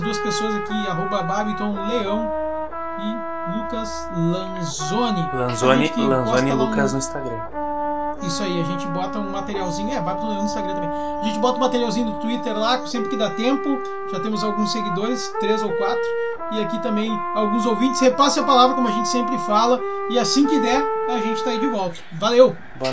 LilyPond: \new Staff \with { instrumentName = "trombone" } { \time 4/4 \tempo 4 = 88 gis'4 fis'4. e'8 dis'4 | e'2. fis'4 | e'2. d'4 | cis'2 d'2~ |
d'2. g'4~ | g'4 f'4 g'8 a'8 ais'4 | e'4 f'4. e'8 f'4~ | f'4 g'4 a'2 | }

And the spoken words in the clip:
duas pessoas aqui, arroba Babiton Leão e Lucas Lanzoni. Lanzoni, Lanzoni e Lucas um- no Instagram. Isso aí, a gente bota um materialzinho. É, Babiton Leão no Instagram também. A gente bota um materialzinho do Twitter lá, sempre que dá tempo. Já temos alguns seguidores, três ou quatro. E aqui também alguns ouvintes. Repasse a palavra, como a gente sempre fala. E assim que der, a gente tá aí de volta. Valeu! Boa